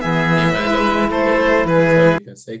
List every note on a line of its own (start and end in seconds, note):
0.00 0.56 E3
0.00 0.56 B3
0.00 0.53 G#4
0.00 1.10 E5
0.53 1.10 G#3
0.53 2.18 E4
0.53 1.08 B4
1.10 1.64 A3
1.10 1.65 A4
1.10 1.66 C5
1.64 2.18 E3
1.64 2.18 G#4
1.64 2.18 B4